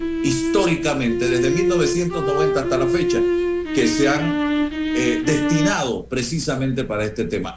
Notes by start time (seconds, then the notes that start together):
0.00 E4
1.07 F4
2.10 G4
2.63 F4
3.65 D#4
4.18 D4
4.71 D#4
5.24 D4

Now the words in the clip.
históricamente, desde 1990 hasta la fecha, que se han eh, destinado precisamente para este tema.